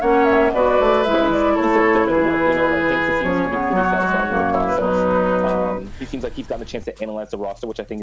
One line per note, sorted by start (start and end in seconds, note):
0.00 0.53 A#3
0.00 0.53 C#4
0.00 0.52 C#5
0.00 0.24 F#5
0.24 0.50 E5
0.53 0.79 B3
0.53 1.05 F#4
0.53 1.54 B4
0.53 1.02 D5
0.79 1.05 A3
1.02 1.57 G#3
1.02 3.23 E4
1.02 1.28 E5
1.31 1.55 D5
1.54 2.08 A3
1.54 2.05 A4
1.54 2.07 C#5
2.07 3.23 E3
2.07 3.75 G#4
2.07 3.23 B4
3.23 3.49 F3
3.23 3.49 C#4
3.23 4.65 C#5
3.49 3.71 C#3
3.49 4.01 B3
3.71 4.23 F#3
3.71 4.53 F#4
4.01 4.27 G#3
4.28 4.77 F#2
4.28 4.78 A#3
4.53 4.79 E4
4.67 5.83 B4
4.77 5.81 B2
4.77 5.82 F#3
4.77 5.83 D#4